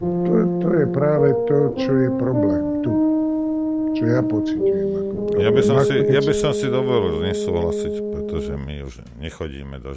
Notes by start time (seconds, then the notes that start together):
0.00 F3
1.14 A#3
1.75 C4
2.32 D4
2.85 D#4
4.58 G3
5.16 G#3